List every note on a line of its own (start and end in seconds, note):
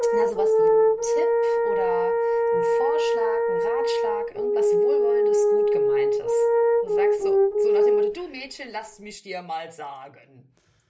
0.00 0.32 A#4
0.35 0.98 A4
0.98 4.33 A#4
4.34 6.23 G#4
6.23 6.86 A#4
6.86 7.18 G#4
7.20 7.51 G4
7.51 8.14 G#4